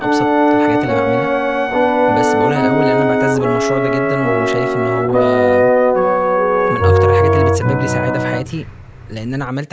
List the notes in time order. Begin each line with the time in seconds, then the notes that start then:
0.00 D4 A4 F#5
0.85 A#3 C#4 C#5
1.71 B3 D4 B4
2.14 A4
2.54 C4 D#4 G#4
3.39 C#4 E5
4.22 A#3 F#4
5.09 B3 D#5
5.94 F#3 C#5
6.36 G#4
6.77 F#2 A#3 F#4
7.17 E4
7.59 B2 F#3 D#4 B4